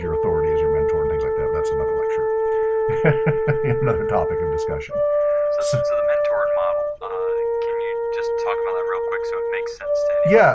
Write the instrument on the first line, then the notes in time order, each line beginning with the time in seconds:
horn
0.00 A4
4.89 D5
7.01 A#4
9.80 D5